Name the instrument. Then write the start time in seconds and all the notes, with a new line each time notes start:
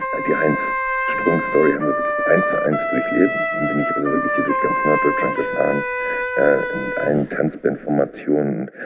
trumpet
0.00 C5
1.80 D5
2.71 E5
4.04 D5
4.49 C5
5.35 B4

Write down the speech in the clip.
die Heinz Strunk-Story haben wir wirklich eins zu eins durchlebt. Mit ihm bin ich also wirklich hier durch ganz Norddeutschland gefahren, äh, mit allen Tanzbandformationen.